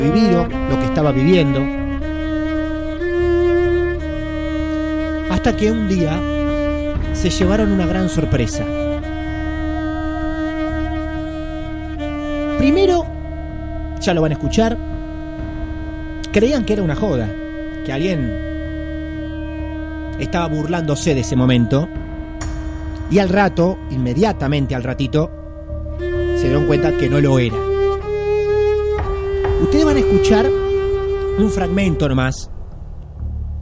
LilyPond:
\new Staff \with { instrumentName = "viola" } { \time 4/4 \tempo 4 = 60 ais8 c'8 cis'4 dis'4 f'4 | dis'2 d'4 dis'4~ | dis'8 d'8 dis'2. | d'4 dis'2.~ |
dis'1~ | dis'1~ | dis'2 f'4. g'8 | gis'4 g'2. | }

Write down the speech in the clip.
vivido, lo que estaba viviendo. Hasta que un día se llevaron una gran sorpresa. Primero, ya lo van a escuchar, creían que era una joda, que alguien estaba burlándose de ese momento. Y al rato, inmediatamente al ratito, se dieron cuenta que no lo era. Ustedes van a escuchar un fragmento nomás.